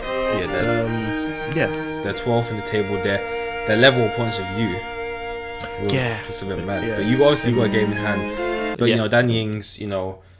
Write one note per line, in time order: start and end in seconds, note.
0.00 0.44 C4
0.00 0.25 G4
0.00 0.42 C5
0.00 0.42 D#5
0.25 0.43 G#4
0.43 0.85 D4
0.43 0.63 G4
0.43 7.93 A#4
0.43 0.84 F5
0.63 0.84 F4
0.84 1.26 D#4
0.84 2.12 D#4
0.84 2.09 G5
1.26 2.10 D#3
2.12 6.70 A#3
2.12 6.70 D4
2.12 6.68 F5
6.68 8.36 D#4
6.68 7.53 D#4
6.68 7.51 G5
7.51 7.94 G3
7.51 7.90 A#5
7.90 8.36 G#3
7.90 8.75 C5
7.90 8.32 G#5
8.36 8.75 A3
8.36 8.57 F4
8.36 8.75 F5
8.57 8.75 D#4